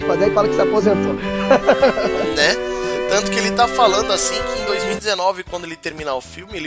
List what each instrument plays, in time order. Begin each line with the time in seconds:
0.00 cello D3, viola D4, violin G4 A4
0.24 violin G4
0.38 viola C4, violin F#4 A4
0.76 cello G2, viola B3, violin D4 G4
1.21 cello G3, viola G4, violin B4 D5
1.59 cello C4, violin C5 E5
2.00 viola F#4, violin A4
2.22 viola E4
2.37 cello B3, viola F#4, violin B4 D5
3.19 cello G3, viola G4
3.59 cello C4, violin G4 E5
3.69 violin C5
3.80 violin F5
4.01 violin D5 G5
4.10 violin F5
4.17 cello B3, violin C5 E5
4.57 cello A3, viola A4, violin F5
4.81 cello G3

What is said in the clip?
de fazer, ele fala que se aposentou. né? Tanto que ele tá falando assim que em 2019, quando ele terminar o filme, ele